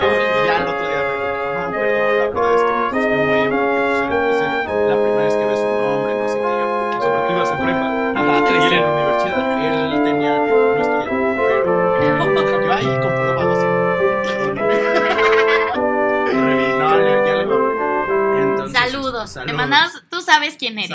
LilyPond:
<<
  \new Staff \with { instrumentName = "trumpet" } { \time 4/4 \tempo 4 = 103 dis''4 f''2 dis''4 | cis''4 dis''4 f''4 g''4 | gis''1 | g''2 f''4 g''4~ |
g''4 f''2 e''4 | d''2 e''4 d''4~ | d''4 e''4 c''4 d''4 | e''4 d''4 c''2 | }
  \new Staff \with { instrumentName = "horn" } { \time 4/4 c''4 cis''2 c''4 | ais'4 gis'2 ais'4 | c''1 | cis''4 c''8 ais'8 a'4 d''4 |
c''8 ais'8 a'2 g'8 c''8~ | c''4 b'4 c''2~ | c''4 b'4 a'4 g'4~ | g'2~ g'8 fis'8 g'4 | }
  \new Staff \with { instrumentName = "trombone" } { \time 4/4 gis'1 | f'4 dis'4 cis'2 | dis'2. f'4~ | f'4 e'4 f'2 |
e'4. d'8 c'8 d'8 e'8 f'16 g'16 | a'4 g'2 a'4 | g'4 e'2 d'4 | c'4 b4 c'8 d'8 e'4 | }
  \new Staff \with { instrumentName = "tuba" } { \time 4/4 gis4 cis'2 gis4 | ais4 c'4 cis'4 ais4 | gis1 | ais4 c'4 d'8 c'8 ais4 |
c'4 d'4 a8 b8 c'8 a8 | f8 d8 g4 c4 f4 | g4 gis4 a4 b4 | c'4 g4 a4 g4 | }
>>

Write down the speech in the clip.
casi, Y ya el otro día me habló y me dijo, no, perdón, la verdad es que me asusté un buen porque pues era- es el- la primera vez que ves a un hombre, no sé qué. Yo fue un O Kiko, sea, pero güey, tú ibas en tampoco te- prepa. Tampoco te Y él besé. en universidad. Él tenía, no estudiaba, pero yo ahí con puro vago sin futuro, perdónenme. No, le- ya le va muy bien. Entonces, Saludos. este, Te saludos. mandamos, tú sabes quién eres.